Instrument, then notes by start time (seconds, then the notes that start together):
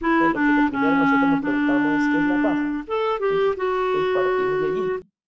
clarinet
0.01 E4
0.34 D4
0.71 C#4
1.41 D4
2.87 A4
3.19 G4
3.56 F#4